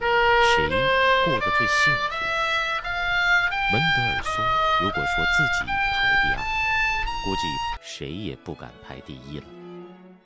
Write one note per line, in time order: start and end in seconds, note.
0.00 0.70 A#4
0.70 1.40 C5
1.40 2.10 D5
2.10 2.81 E5
2.83 3.50 F5
3.50 4.21 G5
4.24 4.93 D#5
4.93 5.63 F5
5.67 6.37 G5
6.37 7.06 A5
7.06 7.76 A#5